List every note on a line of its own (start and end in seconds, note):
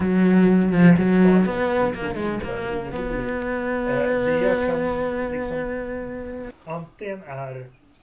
0.00 0.72 F#3
0.72 0.96 F3
0.97 1.45 F#3
1.45 1.94 B3
1.94 2.15 A#3
2.15 2.39 G#3
2.43 2.92 A#3
2.92 6.51 B3